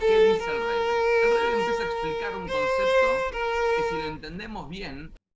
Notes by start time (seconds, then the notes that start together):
0.00 A4
0.39 A#4
2.47 C5
3.32 A#4